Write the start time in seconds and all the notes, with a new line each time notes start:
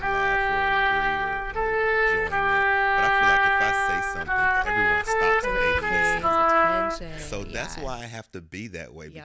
0.00 G4
1.54 A4
2.30 G4
4.26 F#4
4.64 G#4
5.06 A4
5.42 B4
5.81 G#4
6.22 E4